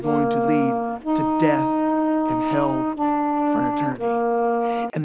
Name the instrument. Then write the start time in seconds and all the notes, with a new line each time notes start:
saxophone
0.00 A#3
1.01 D#4
2.95 D4
3.96 A#3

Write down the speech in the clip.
going to lead to death and hell for an eternity. And